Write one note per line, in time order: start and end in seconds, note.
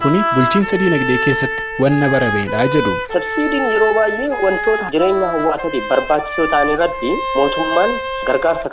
0.00 0.61 E4
0.61 1.85 A4
1.87 2.46 G#4
2.46 3.08 B4
3.08 4.29 A4
4.29 4.91 G#4
4.97 5.57 E4
5.57 6.17 C5
6.17 6.79 D5
6.79 8.64 C5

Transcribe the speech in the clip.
kun bulchiinsa diinagdee keessatti wanna barameedha jedhu. Sabsiidiin yeroo baay'ee wantoota jireenya hawaasaatiif barbaachisoo ta'an irratti mootummaan gargaarsa